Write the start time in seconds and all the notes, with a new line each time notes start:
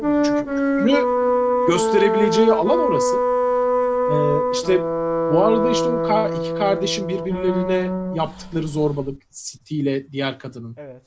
0.00 D4
0.45 C#4
0.89 B3
1.72 A3
2.64 B3
4.62 E3
7.28 F#3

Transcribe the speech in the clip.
Çünkü gücünü gösterebileceği alan orası. Ee, işte bu arada işte o iki kardeşin birbirlerine yaptıkları zorbalık City ile diğer kadının Evet.